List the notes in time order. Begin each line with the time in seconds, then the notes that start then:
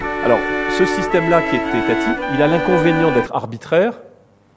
0.00 D4 F#4 A4 D5
1.07 C#4 E4 E5
1.64 F#5
2.13 B3 D4 B4
2.21 G5